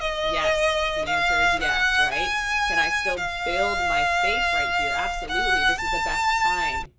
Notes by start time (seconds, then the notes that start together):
0.00 D#5
1.06 F5
1.61 F#5
2.11 G#5
3.17 F5
5.28 F#5
5.78 A5